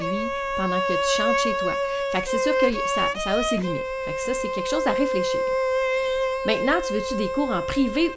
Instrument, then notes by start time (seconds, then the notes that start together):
violin
0.00 C#5
2.26 C5
2.73 C#5
3.14 D#5
3.62 C5